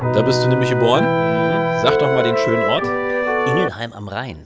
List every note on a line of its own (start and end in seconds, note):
0.00 0.90 B2
0.00 0.95 D#4
0.00 0.93 F#4
0.00 0.93 B4
0.90 1.82 E3
0.90 2.77 E4
0.90 1.84 B4
0.90 1.85 G5
1.83 2.75 A3
1.83 2.77 C5
1.83 2.32 F#5
2.32 2.77 E5
2.77 3.68 B3
2.77 3.23 G4
2.77 3.25 B4
2.77 3.68 D5
3.25 3.68 F#4
3.25 3.68 A4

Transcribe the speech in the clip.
Mhm. Da bist du nämlich geboren. Mhm. Sag doch mal den schönen Ort. Ingelheim am Rhein.